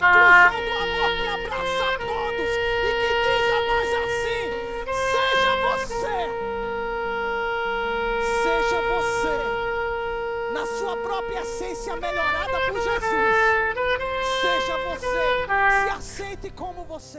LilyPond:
\new Staff \with { instrumentName = "oboe" } { \time 4/4 \tempo 4 = 120 f'4 ais'2 c''4 | ais'1~ | ais'4.~ ais'16 c''2 ais'16~ | ais'1~ |
ais'1~ | ais'1 | d''4 c''8 ais'8 a'4. b'8 | c''2 b'4 g'4 | }